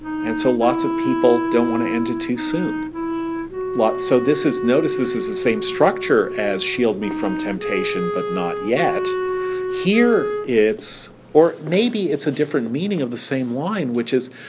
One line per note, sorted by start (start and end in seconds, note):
0.00 0.58 D#4
0.58 2.32 E4
2.32 2.90 D#4
2.90 3.48 E4
3.48 6.98 F#4
6.98 7.56 D#4
7.58 8.73 G#4
8.73 9.89 F#4
9.89 10.47 G#4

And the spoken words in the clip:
And so lots of people don't want to end it too soon. So this is notice this is the same structure as shield me from temptation, but not yet. Here it's or maybe it's a different meaning of the same line, which is